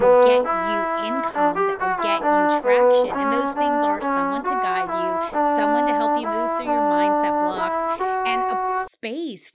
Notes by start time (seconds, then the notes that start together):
0.00 B3
0.44 E4
1.34 D4
1.55 G4
1.80 F#4
1.98 E4
2.22 D4
2.62 B3
3.14 C#4
3.55 D4
4.00 C#4
4.43 F#4
4.88 E4
5.33 D4
6.23 E4
6.65 D4
7.56 E4
7.99 F#4